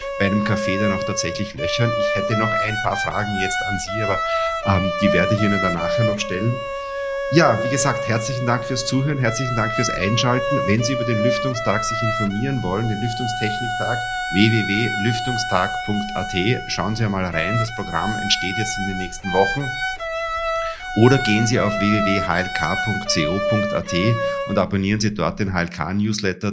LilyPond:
\new Staff \with { instrumentName = "violin" } { \time 4/4 \tempo 4 = 78 cis''2 d''4 e''8 fis''16 g''16 | fis''4 e''4 d''4 e''8 d''8 | cis''1 | e''4 cis''4 d''4 e''4 |
fis''1~ | fis''2~ fis''8 e''8 fis''4~ | fis''4 g''8 fis''8 e''4 fis''4 | e''4 fis''4 d''4 cis''4 | }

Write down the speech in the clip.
bei einem Café dann auch tatsächlich löchern. Ich hätte noch ein paar Fragen jetzt an Sie, aber ähm, die werde ich Ihnen dann nachher noch stellen. Ja, wie gesagt, herzlichen Dank fürs Zuhören, herzlichen Dank fürs Einschalten. Wenn Sie über den Lüftungstag sich informieren wollen, den Lüftungstechniktag, www.lüftungstag.at, schauen Sie einmal rein. Das Programm entsteht jetzt in den nächsten Wochen. Oder gehen Sie auf www.hlk.co.at und abonnieren Sie dort den HLK-Newsletter.